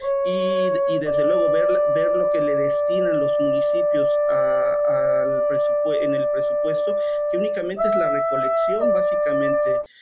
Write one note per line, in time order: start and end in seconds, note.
0.00 1.03 C#5
1.05 7.77 D5
7.77 8.80 E5
8.80 9.84 D5